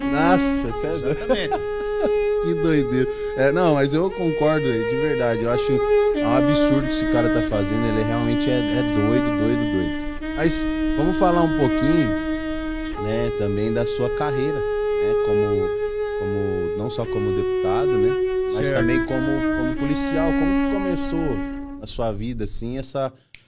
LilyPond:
\new Staff \with { instrumentName = "viola" } { \time 4/4 \tempo 4 = 88 cis'4 gis'2.~ | gis'2 ais'2 | gis'4 d'4 dis'4 d'4~ | d'2. dis'4~ |
dis'2. gis'4~ | gis'1~ | gis'4 fis'2~ fis'8 e'8 | dis'4 cis'2. | }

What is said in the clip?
Nossa, você Exatamente. que doideira. É, não, mas eu concordo, de verdade. Eu acho um absurdo que esse cara tá fazendo. Ele realmente é, é doido, doido, doido. Mas vamos falar um pouquinho, né, também da sua carreira, né? Como, como não só como deputado, né? Mas certo. também como, como policial. Como que começou na sua vida, assim, essa.